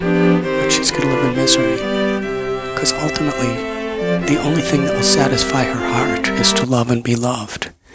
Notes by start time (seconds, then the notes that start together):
0.00 F3 B3 D4 G4
0.42 D#3 C4 G4 C5
0.88 D3 D4 F4 B4
1.33 C3 E4 G4 C5
1.75 G3 B3 D5
2.22 C3 C4 E5
3.13 C4
3.54 A3 A4
3.97 F3 D5
4.20 D3 F4 E5
4.33 F5
4.44 E3 G4 D5
4.68 F3
4.89 G3 B3
5.31 A#3 C4 E5
5.76 A3 F4 F5
6.22 G3 A#4 E5
6.42 A#3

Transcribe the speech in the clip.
but she's going to live in misery. Because ultimately, the only thing that will satisfy her heart is to love and be loved.